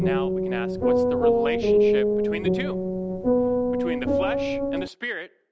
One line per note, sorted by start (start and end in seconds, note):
0.00 0.81 F#3
0.81 1.21 B3
1.21 1.61 A#3
1.61 2.42 G#3
2.44 3.24 F#3
3.24 4.05 B3
4.06 4.87 C#4